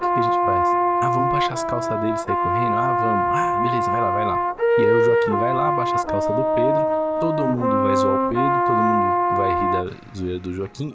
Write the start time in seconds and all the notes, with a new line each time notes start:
0.00 F4
1.52 E4
2.27 F4
4.58 A#4
5.31 F4
6.05 D#4
7.59 C4
8.34 F4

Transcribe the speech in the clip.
que, que a gente faz? Ah, vamos baixar as calças dele e sair correndo? Ah, vamos. Ah, beleza, vai lá, vai lá. E aí o Joaquim vai lá, baixa as calças do Pedro, todo mundo vai zoar o Pedro, todo mundo vai rir da zoeira do Joaquim,